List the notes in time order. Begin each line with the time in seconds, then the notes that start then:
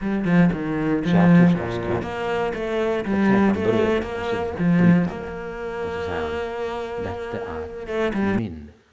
0.01 G3
0.24 F3
0.52 D#3
1.04 F3
1.54 A#2
2.02 A#3
2.54 A3
3.05 G3
3.54 A3
4.02 A#3
4.58 F3
5.07 A#3
7.87 A3
8.13 G3